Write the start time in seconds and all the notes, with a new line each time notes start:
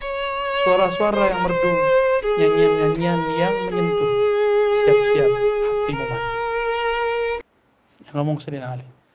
0.01 C#5
1.12 C5
1.31 A#4
1.47 C5
2.22 G#4
3.00 A#4
3.70 G#4
5.92 A#4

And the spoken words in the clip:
suara-suara yang merdu, nyanyian-nyanyian yang menyentuh, siap-siap hatimu mati. Yang ngomong Sayyidina Ali.